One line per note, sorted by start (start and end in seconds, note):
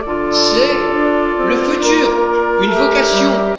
0.00 0.91 D3
0.00 2.70 F4
0.00 1.81 A4
0.00 2.65 D5
0.91 1.35 D4
1.36 1.80 C4
1.81 2.65 A#3
1.81 3.56 A#4
2.65 3.09 A3
2.65 3.56 E5
2.72 3.56 G4
3.11 3.55 G3